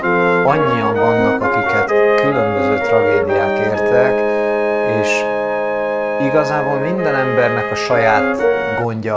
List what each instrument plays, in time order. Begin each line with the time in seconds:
0.00 tuba F3, trombone C4, horn A4, trumpet F5
0.47 tuba A#3, trombone C#4, horn A#4, trumpet C#5
0.94 trombone D#4, trumpet F#5
1.17 tuba C4
1.40 tuba C#4, trombone F4, horn G#4, trumpet F5
1.65 trombone F#4, horn A#4
1.87 tuba G#3, trombone G#4, horn C5, trumpet D#5
2.32 tuba C#4, horn C#5, trumpet F5
2.55 tuba C4
2.80 tuba A#3, trombone A#4
3.03 tuba G#3
3.26 tuba G3, trombone D#4, trumpet G5
3.72 tuba G#3, horn C5, trumpet G#5
6.97 trombone G#4, trumpet D#5
7.91 tuba C#4, horn C#5, trumpet F5
8.14 tuba C4
8.38 tuba A#3, trombone A#4, trumpet F#5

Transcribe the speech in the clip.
annyian vannak, akiket különböző tragédiák értek, és igazából minden embernek a saját gondja